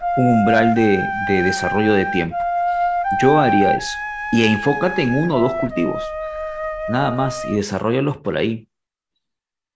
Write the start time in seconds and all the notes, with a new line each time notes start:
0.00 F5
0.74 G5
2.30 F5
3.03 G5
3.77 G#5
5.30 E5
5.69 D#5